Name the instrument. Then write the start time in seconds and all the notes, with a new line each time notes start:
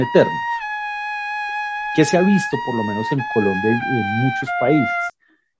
trumpet
0.00 A#5
0.60 G#5
2.51 A#5
3.17 G#5
3.80 G5
4.46 F5